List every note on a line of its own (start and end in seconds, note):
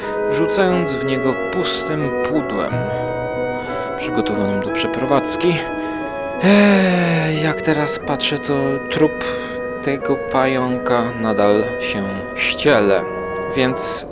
0.00 0.67 G#3
0.00 0.68 D#4
0.00 1.32 G#4
0.00 0.66 B4
0.66 1.98 C#4
0.66 1.34 C#4
0.66 1.98 E5
1.32 2.00 A#3
1.32 2.65 F#4
1.98 2.32 B3
1.98 2.67 B3
1.98 2.32 D#5
2.34 2.66 C#4
2.34 2.67 E5
2.66 3.34 B2
2.66 3.66 D#4
2.66 5.98 B4
2.66 4.66 F#5
3.34 3.67 B3
3.67 4.00 C#4
3.67 4.01 E4
4.00 4.33 D#4
4.00 4.32 F#4
4.32 4.66 B3
4.32 4.66 D#4
4.66 4.99 E4
4.66 6.65 E4
4.66 6.65 G#5
5.00 5.33 D#4
5.33 5.67 E4
5.67 6.01 D#4
5.98 6.34 C#4
5.98 7.31 C#5
6.35 6.68 B3
6.65 7.32 A#3
6.65 13.65 F#4
6.65 7.32 F#5
7.32 7.98 F#3
7.32 8.02 A#4
7.32 8.00 E5
8.01 10.00 B3
8.01 9.97 B4
8.01 10.00 D#5
9.97 10.66 A#3
9.97 10.64 C#5
9.97 10.67 C#5
10.68 12.64 B3
10.68 12.67 B4
10.68 12.68 D#5
12.64 13.98 F#3
12.64 13.99 A#4
12.64 13.99 C#5
13.69 13.99 E4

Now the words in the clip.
rzucając w niego pustym pudłem przygotowanym do przeprowadzki. Eee, jak teraz patrzę, to trup tego pająka nadal się ściele, więc